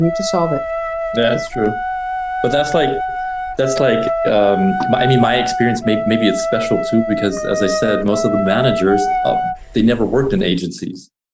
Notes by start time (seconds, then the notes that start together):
0.00 E5
1.50 F#5
3.57 E5
4.30 F#5
5.80 E5
7.29 D#5
8.08 E5
8.83 F#5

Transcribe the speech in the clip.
need to solve it. That's true. But that's like that's like um, I mean, my experience. Maybe, maybe it's special too because, as I said, most of the managers uh, they never worked in agencies.